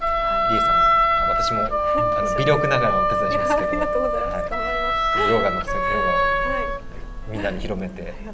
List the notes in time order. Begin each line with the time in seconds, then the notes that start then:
0.00 E5
1.70 D5
4.50 E5
5.66 C#5